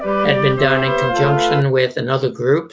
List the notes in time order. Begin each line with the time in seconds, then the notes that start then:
0.00 G3 G4 B4 D5
0.27 D5
0.56 C4 C5 E5
0.84 B3
1.08 A3 F4 F5
1.35 B4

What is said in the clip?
had been done in conjunction with another group.